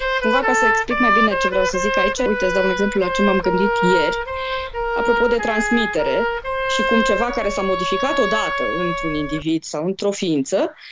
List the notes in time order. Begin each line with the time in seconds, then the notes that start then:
0.00 C5
0.21 B4
0.42 A4
0.89 D5
1.30 C5
1.51 B4
1.73 C5
2.17 B4
3.00 C5
3.43 A#4
4.26 C5
4.73 A#4
5.37 G#4
5.97 A#4
6.44 C5
7.27 C#5